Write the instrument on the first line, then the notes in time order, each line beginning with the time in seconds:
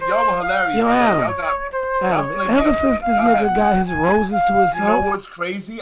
flute
0.00 C5
0.41 F5
0.85 D#5
1.28 C#5
1.72 C5
2.15 C#5
2.57 D#5
3.00 F5
3.42 F#5
3.86 G#5
4.31 F5
4.72 G#5